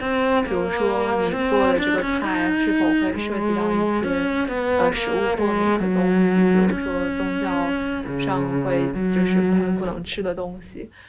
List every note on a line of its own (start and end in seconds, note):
0.00 0.45 C4
0.46 1.31 A#3
1.31 1.76 C4
1.78 2.00 D4
2.01 2.21 C#4
2.21 3.11 D#4
3.15 4.03 G#3
4.03 4.48 C#4
4.48 4.93 B3
4.93 5.37 A#3
5.37 5.80 G#3
5.80 6.69 F#3
6.70 8.05 C#4
8.06 8.94 C#3
8.94 9.83 F#3